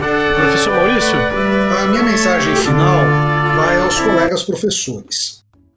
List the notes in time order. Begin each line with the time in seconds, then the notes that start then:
0.00 D4 A4 D5 F#5
0.33 C#4
0.66 B3 B4 G5
0.98 A3 F#5
1.34 G3 E5
1.94 A3 A4 C#5
2.34 G4
2.63 D3 F4 A4 D5
3.62 D4
3.95 C4 E4